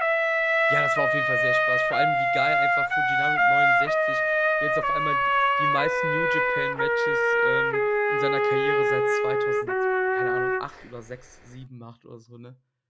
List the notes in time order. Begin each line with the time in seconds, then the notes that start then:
0.00 E5
0.95 D#5
1.92 F5
2.89 F#5
3.37 F5
3.86 D#5
4.82 C#5
5.77 B4
6.78 A#4
7.72 G#4
9.67 F#4